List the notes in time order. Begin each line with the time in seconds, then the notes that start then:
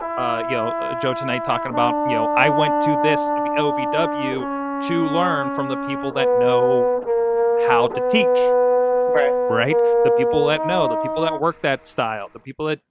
0.00 E4
1.71 D4
4.39 C#4
6.13 B3
7.02 A#3
7.92 B3
9.66 A#3
10.54 D#4